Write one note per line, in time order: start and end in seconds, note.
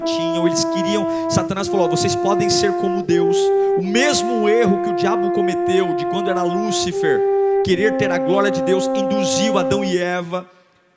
0.00 1.52 E4
1.57 3.08 F4
3.08 3.83 G4
3.83 6.90 F4
6.90 7.67 G4
7.70 9.98 C4